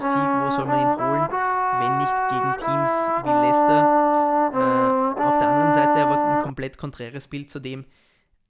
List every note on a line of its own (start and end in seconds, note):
0.00 0.65 C#4
0.65 0.97 D4
0.97 1.30 E4
1.30 2.59 F#4
2.60 3.24 E4
3.24 4.51 D4
4.51 5.16 C4
5.18 6.47 D4